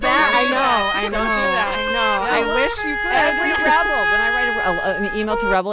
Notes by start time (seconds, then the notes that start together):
0.01 C#5
0.55 D#5
1.11 C#5
1.65 C5
2.20 A#4
2.77 G#4
5.29 A#4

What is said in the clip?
bad. I know. I know. Don't do that. I know. No. I wish you could. Every rebel, when I write a, a- an email to rebel,